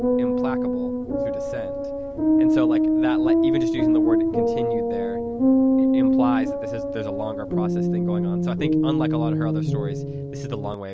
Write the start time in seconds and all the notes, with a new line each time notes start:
0.00 B3
1.09 C#4
2.17 D#4
3.23 E4
3.77 D#4
4.04 E4
4.33 A#3
5.39 C4
6.42 C#4
7.50 F3
8.60 D#3
9.65 C#3